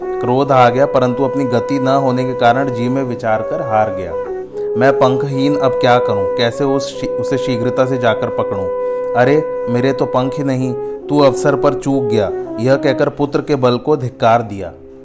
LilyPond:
\new Staff \with { instrumentName = "horn" } { \time 4/4 \tempo 4 = 147 fis'4 b'2.~ | b'1 | cis''2 b'8 fis'8 gis'4~ | gis'4 b'2. |
cis''4 b'2.~ | b'1~ | b'2 gis'4 fis'4~ | fis'4 gis'4 fis'8 e'8 dis'4 | }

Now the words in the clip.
क्रोध आ गया, परंतु अपनी गति न होने के कारण जी में विचार कर हार गया। मैं पंखहीन अब क्या करूँ? कैसे उस उसे शीघ्रता से जाकर पकड़ूं? अरे, मेरे तो पंख ही नहीं, तू अवसर पर चूक गया। यह कहकर पुत्र के बल को धिक्कार दिया।